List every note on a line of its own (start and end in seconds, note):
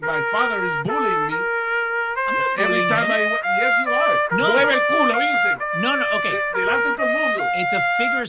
0.02 0.87 A#4
0.87 1.30 A4
1.30 2.16 A#4
2.16 2.57 C5
2.57 2.99 D5
2.99 3.42 D#5
3.42 3.85 F5
3.85 4.28 D5
4.30 4.71 A#4
4.71 5.13 D5
5.13 5.56 F5
5.59 6.53 D5
6.53 6.96 A#4
6.98 7.37 D#5
7.37 8.23 F5